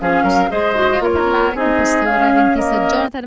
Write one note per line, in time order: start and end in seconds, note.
0.00 0.23 F3
0.00 0.49 C#4
0.00 0.23 G#4
0.00 0.50 F5
0.23 0.49 F#3
0.23 0.49 A#4
0.49 0.99 G#3
0.49 0.74 G#4
0.49 1.03 C5
0.49 1.02 D#5
0.74 1.00 F#4
0.99 1.51 A#3
0.99 1.52 F4
0.99 1.55 A#4
0.99 1.55 C#5
1.55 2.06 C4
1.55 2.07 D#4
1.55 2.57 G#4
1.55 2.05 D#5
2.05 3.08 C#4
2.05 2.57 C#4
2.05 2.55 F5
2.55 3.08 A#3
2.55 3.08 A#4
2.55 3.07 D#5